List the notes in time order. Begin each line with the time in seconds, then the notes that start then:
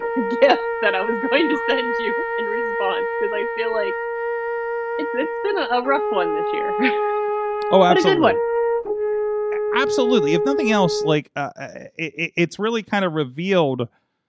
0.00 A#4
5.84 G#4
8.24 A#4
8.85 G#4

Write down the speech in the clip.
gift that I was going to send you in response because I feel like it's it's been a, a rough one this year, Oh, but a absolutely. good one. absolutely if nothing else like uh, it, it- it's really kind of revealed